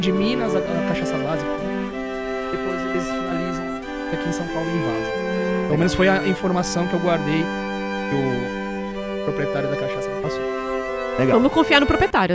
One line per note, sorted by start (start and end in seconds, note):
0.00 0.65 D3
0.00 0.65 A3
0.00 0.64 F#4
0.00 1.92 D5
0.65 0.97 G3
0.65 0.93 B3
0.65 4.48 G4
0.93 1.28 A3
0.93 1.25 C4
1.28 1.59 B3
1.28 1.60 D4
1.59 1.91 G3
1.59 1.91 B3
1.91 3.81 C4
1.91 3.84 C4
1.91 3.82 E5
3.81 4.44 B3
3.81 4.45 D4
3.81 5.73 G5
4.45 5.14 A3
4.45 5.08 E4
4.45 6.06 C5
5.08 5.75 F#3
5.08 5.72 A3
5.75 6.38 D3
5.75 8.93 D4
5.75 6.38 F#5
6.06 10.21 B4
6.38 10.21 G3
6.38 8.93 G5
8.93 11.49 G4
8.93 10.22 D5
10.23 10.86 C4
10.23 12.10 C5
10.23 11.49 E5
10.86 11.48 B3
11.48 12.10 A3
11.48 12.10 A4
11.48 12.10 F#5